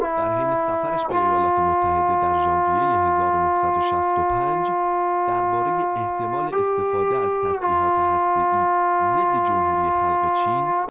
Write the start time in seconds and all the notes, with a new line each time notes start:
0.00 E4
1.10 F4
6.52 G4
7.61 F4